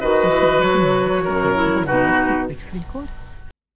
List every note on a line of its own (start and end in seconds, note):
0.00 0.29 D#3
0.00 1.54 F#4
0.00 1.24 B4
0.00 0.61 D#5
0.29 0.60 E3
0.61 1.23 F#3
0.61 1.84 C#5
1.24 1.88 F#2
1.24 1.86 A#4
1.54 1.85 E4
1.86 2.51 B2
1.86 2.49 D#4
1.86 2.48 F#4
1.86 2.48 B4